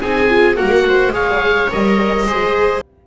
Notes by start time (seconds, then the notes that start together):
0.00 C4 D#4 G#4 G#5
0.29 F4
0.55 A#3 F#4 A#4 F#5
0.88 C5
1.10 G#3 G#4 C#5 F5
1.71 G3 A#4 D#5
2.25 G#3 G#4 C5